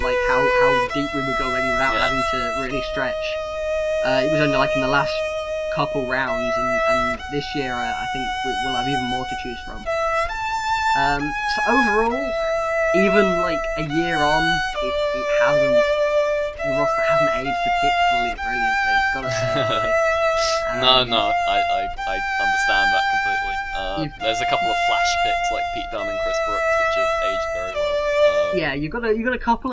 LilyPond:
\new Staff \with { instrumentName = "violin" } { \time 4/4 \tempo 4 = 67 b'4 e''2 dis''4~ | dis''2. e''4 | fis''2. e''8 a''8~ | a''8 gis''4 e''2 fis''8~ |
fis''8 d''2 e''4 f''8~ | f''8 g''4 e''2 f''8~ | f''8 g''2~ g''8 f''4~ | f''4 e''2 d''4 | }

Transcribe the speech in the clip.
like how how deep we were going without Yeah. having to really stretch. Uh, it was only like in the last couple rounds, and and this year uh, I think we, we'll have even more to choose from. Um, so overall, even like a year on, it it hasn't your roster hasn't aged particularly brilliantly. Gotta say, Ollie. no, Um, no, I, I, I understand that completely. Uh, there's a couple of flash picks like Pete Dunne and Chris Brooks, which have aged very well. Um, Yeah, you got a you got a couple